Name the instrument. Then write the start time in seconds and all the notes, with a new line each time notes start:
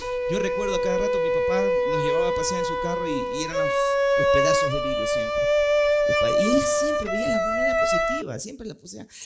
violin
0.00 B4
3.52 C#5
4.70 D5
7.06 E5